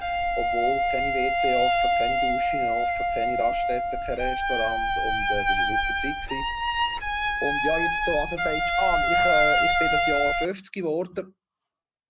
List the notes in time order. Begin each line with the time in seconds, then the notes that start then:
0.00 F5
4.18 G5
6.28 A#5
7.00 G#5
8.37 F5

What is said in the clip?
Obwohl keine WC offen, keine Duschen offen, keine Raststätten, kein Restaurant und äh, das war eine super Zeit. Gewesen. Und ja, jetzt zu Aserbaidschan. Ich, äh, ich bin das Jahr 50 geworden